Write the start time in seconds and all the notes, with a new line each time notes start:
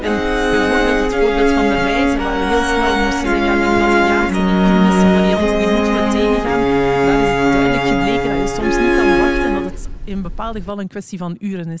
0.00 D#4 G#4 F#5
0.06 C4
1.10 C#4 F5
2.17 A#3 A#4 F#5
3.24 G#3 F4 F5
4.28 F#3 A#4 D#5
5.38 G#3 C4 G#4
6.44 C#3 C#4 F5
8.60 C#4 F4 G#5